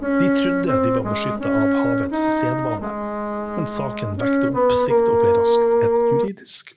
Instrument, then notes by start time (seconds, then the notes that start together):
bassoon
0.00 C#4
0.66 C4
1.04 G#3
1.39 C#4
2.11 D#4
2.80 G#3
4.16 C#4
4.53 B3
4.88 A#3